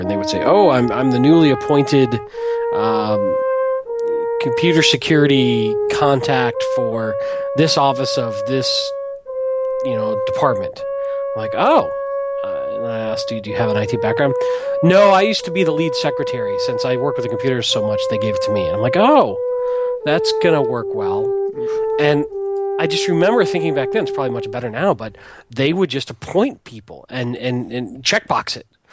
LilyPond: \new Staff \with { instrumentName = "horn" } { \time 4/4 \tempo 4 = 78 dis'4 gis'2 ais'4 | c''4 ais'4. gis'4. | ais'8 c''8 cis''2. | c''2 cis''2~ |
cis''4. b'8 ais'8 b'8 cis''4 | b'2. c''4~ | c''4 b'4 a'4 g'4 | a'4 g'2. | }